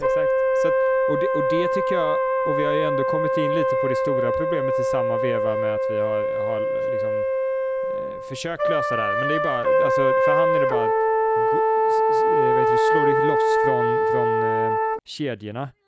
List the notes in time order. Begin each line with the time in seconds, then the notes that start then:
0.01 C5
8.58 D5
9.64 C5
10.70 A4